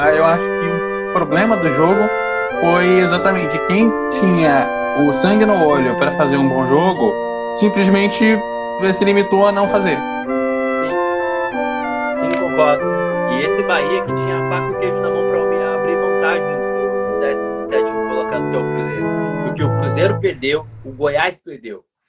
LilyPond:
<<
  \new Staff \with { instrumentName = "trumpet" } { \time 4/4 \tempo 4 = 95 d''2 e''4 f''4 | g''8 f''8 e''4 d''4 g''4~ | g''4 a''2 ais''4~ | ais''2.~ ais''16 g''8.~ |
g''16 e''4 a''4 g''8 f''8 e''8.~ | e''16 d''2 c''4 d''8.~ | d''1 | cis''4 b'2 a'4 | }
  \new Staff \with { instrumentName = "horn" } { \time 4/4 b'2 c''2 | d''4 a'2 d''4 | c''2. d''4~ | d''1~ |
d''16 c''2 d''4. c''16~ | c''4~ c''16 b'4 g'4.~ g'16~ | g'2. e'4~ | e'4 fis'4 e'8 d'8 cis'4 | }
  \new Staff \with { instrumentName = "trombone" } { \time 4/4 g'2. a'4 | g'2 f'2 | e'4 f'2.~ | f'2.~ f'16 d'8.~ |
d'16 g'4 f'8 e'8 d'4 e'8 g'16~ | g'16 a'8 d'8 g'8 f'8 e'4 b8.~ | b1 | a2 gis4 e4 | }
  \new Staff \with { instrumentName = "tuba" } { \time 4/4 g2 c'8 b8 a4 | b4 cis'4 d'8 c'8 b4 | c'4 f2 ais4~ | ais2.~ ais16 b8.~ |
b16 c'4 f'4 b4 c'8.~ | c'16 f4 g4 c4 g8.~ | g2. gis4 | a4 d4 e4 a,4 | }
>>